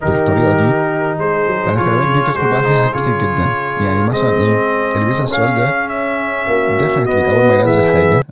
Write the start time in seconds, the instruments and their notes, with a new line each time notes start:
0.00 tuba D#3, trombone D#4, horn G4, trumpet A#4
1.18 tuba G#3, horn G#4, trumpet C5
1.46 tuba F#3
1.76 tuba F3, trombone F4, trumpet C#5
2.06 tuba C#3
2.33 tuba G#3, trombone F#4, trumpet C5
2.63 trombone D#4
2.92 tuba C#3, trombone F4, trumpet C#5
4.11 tuba G#3, trombone C4, trumpet D#5
5.27 tuba C#4, trombone C#4, trumpet F5
5.88 trumpet E5
6.47 tuba A#3, horn F#4
7.05 trombone B3, tuba B3, trumpet D#5
7.62 tuba E3, horn G#4, trumpet E5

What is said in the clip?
بالطريقة دي؟ لأن خلي بالك دي بتدخل بقى فيها حاجات كتير جدا. يعني مثلا إيه اللي بيسأل السؤال ده definitely أول ما ينزل حاجة